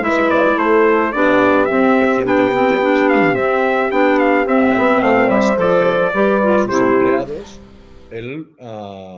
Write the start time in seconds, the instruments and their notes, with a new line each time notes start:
0.00 bassoon G#3, clarinet E4, horn B4, trumpet E5
0.30 trumpet D5
0.56 bassoon A3, horn A4, trumpet C5
1.12 bassoon B3, clarinet D4, horn G4, trumpet D5
1.65 clarinet C4, bassoon C4, trumpet E5
2.23 bassoon B3, clarinet D4, trumpet G5
2.51 clarinet C4
2.81 clarinet D4
3.09 trumpet F5
3.33 bassoon C4, clarinet C4, trumpet E5
3.91 bassoon B3, clarinet D4, trumpet G5
4.18 trumpet F5
4.45 bassoon C4, clarinet C4, trumpet E5
4.77 bassoon B3
5.01 bassoon A3, horn C5, trumpet F5
5.28 bassoon G3, trumpet E5
5.56 bassoon F3, clarinet A4, trumpet D5
6.13 bassoon G3, clarinet G4, horn B4
6.42 clarinet F4
6.67 bassoon C3, clarinet E4, horn G4, trumpet C5